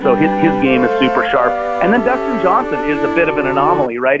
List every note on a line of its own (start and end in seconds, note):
0.00 0.66 G3
0.00 0.65 D4
0.00 0.63 B4
0.00 0.65 G5
0.63 1.30 A3
0.63 1.28 A4
0.63 1.28 C5
0.63 1.94 F5
1.28 1.94 B3
1.28 2.90 G4
1.28 1.96 D5
1.94 2.60 C#4
1.94 3.87 A4
1.94 2.55 E5
2.55 3.24 D4
2.55 3.84 D5
2.90 3.23 E4
3.24 3.87 D3
3.24 3.87 F#4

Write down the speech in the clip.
So his, his game is super sharp. And then Dustin Johnson is a bit of an anomaly, right?